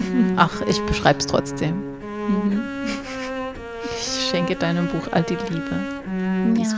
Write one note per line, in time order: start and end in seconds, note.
0.00 0.47 F#3
0.51 1.02 G#3
1.02 2.00 C#3
2.00 2.50 G#3
2.55 3.04 C#4
3.04 3.54 C4
3.56 4.06 A#3
4.06 4.54 C4
4.54 5.04 C#4
5.04 5.51 A#3
5.51 6.02 C#4
6.05 6.55 F#3